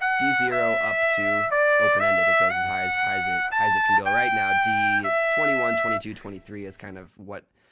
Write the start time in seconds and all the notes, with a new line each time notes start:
0.00 F#5
0.51 E5
1.50 D5
1.99 E5
2.50 F#5
3.51 A5
4.04 G5
5.03 E5